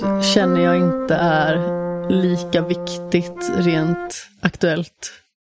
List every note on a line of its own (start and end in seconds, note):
0.00 0.38 G3
0.38 1.10 C4
1.10 3.35 F3
3.35 4.10 F4